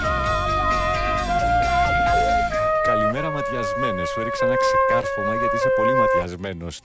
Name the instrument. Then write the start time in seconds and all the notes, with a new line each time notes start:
flute
0.01 D#5
1.27 F5
2.49 D#5
3.15 C#5
4.38 C5
5.01 C#5
5.60 C5